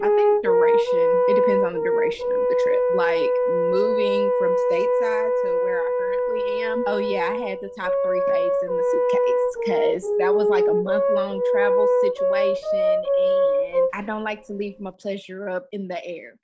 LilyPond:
\new Staff \with { instrumentName = "horn" } { \time 4/4 \tempo 4 = 138 gis'4 ais'4 b'2 | ais'4 b'2.~ | b'1~ | b'1~ |
b'2 cis''2 | b'2 ais'4 gis'4~ | gis'4 cis''4 b'2 | cis''4 dis''4 cis''4. c''8 | }